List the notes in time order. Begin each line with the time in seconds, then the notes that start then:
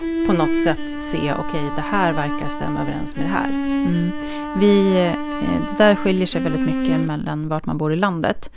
0.00 E4
0.76 D4
3.15 C#4
3.92 D4
6.32 C4